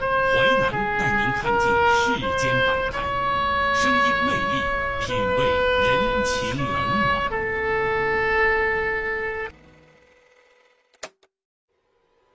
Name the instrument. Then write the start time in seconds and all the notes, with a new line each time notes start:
oboe
0.00 C5
0.71 G#4
1.44 A#4
2.21 C5
2.92 C#5
5.08 B4
6.57 C#5
7.30 A4